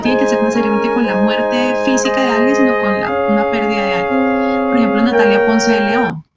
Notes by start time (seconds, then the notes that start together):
0.00 G#3 D#4 C5 G#5
0.52 C#4 A#4
1.02 D#4 C5
2.04 G#4 D#5
3.05 C#4 C#5 F5
4.08 C4
5.10 A#3 A#4 G5